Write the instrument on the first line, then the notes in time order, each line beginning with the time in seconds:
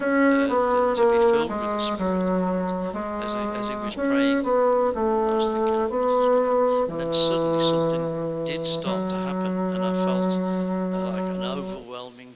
bassoon
0.00 C#4
0.48 B3
0.96 A#3
1.48 G#3
1.98 F#3
2.92 G#3
3.96 C#4
4.43 B3
4.94 A3
5.89 B3
6.87 E3
8.83 F#3